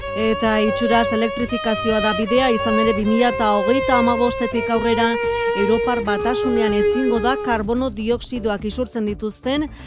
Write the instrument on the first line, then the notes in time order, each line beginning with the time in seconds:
violin
0.00 C#5
1.48 D#5
2.25 C#5
3.04 C5
4.53 A#4
6.05 G#4